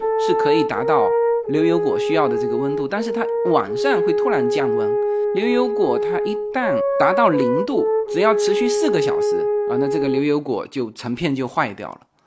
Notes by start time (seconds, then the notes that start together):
0.00 A4
0.74 A#4
1.44 G#4
2.96 A#4
3.66 G#4
6.59 C#5
7.30 B4
7.70 A4
8.06 G#4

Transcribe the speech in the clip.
是可以达到牛油果需要的这个温度，但是它晚上会突然降温。牛油果它一旦达到零度，只要持续四个小时啊，那这个牛油果就成片就坏掉了